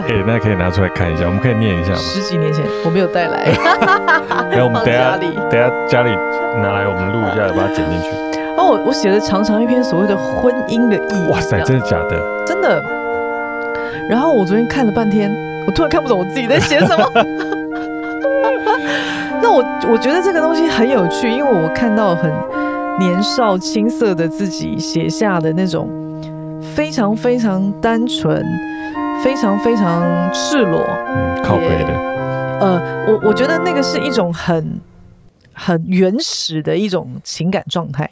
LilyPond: <<
  \new Staff \with { instrumentName = "trumpet" } { \time 4/4 \tempo 4 = 56 dis''2. f''4 | g''4 f''2 g''4~ | g''4 gis''4 g''4 f''4~ | f''4 g''2.~ |
g''8 f''8 g''2.~ | g''4 f''4 g''2~ | g''2~ g''8 gis''8 ais''4 | gis''4 g''2 f''4 | }
  \new Staff \with { instrumentName = "horn" } { \time 4/4 ais'4 c''2 ais'4~ | ais'1~ | ais'4 c''4 g'4 c''4 | ais'1~ |
ais'2 d''4 g'4 | c''4. ais'2~ ais'8~ | ais'1 | d''4 c''4. ais'8 a'4 | }
  \new Staff \with { instrumentName = "trombone" } { \time 4/4 g'2 gis'4 d'4 | dis'4 d'2 dis'4~ | dis'1 | d'4 dis'2.~ |
dis'2 d'4 dis'8 d'8 | dis'4 f'4 dis'2~ | dis'2. f'4~ | f'2 e'4 c'4 | }
  \new Staff \with { instrumentName = "tuba" } { \time 4/4 dis'4 c'4 gis4. g8 | f8 dis8 ais2 dis'4 | d'4 c'4 ais4 gis4 | ais4 dis2. |
dis'4. d'8 c'8 b8 c'8 ais8 | c'4 d'4 dis'2 | dis2 dis'4 d'4 | c'8 ais8 c'4 c4 f4 | }
>>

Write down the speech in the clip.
哎、欸，那可以拿出来看一下，我们可以念一下吗？十几年前我没有带来，哎，我们等下等下家里拿来，我们录一下，把它剪进去。然后我我写了长长一篇所谓的婚姻的意义。哇塞，真的假的？真的。然后我昨天看了半天。我突然看不懂我自己在写什么。那我我觉得这个东西很有趣，因为我看到很年少青涩的自己写下的那种非常非常单纯、非常非常赤裸，嗯，靠背的。呃，我我觉得那个是一种很很原始的一种情感状态。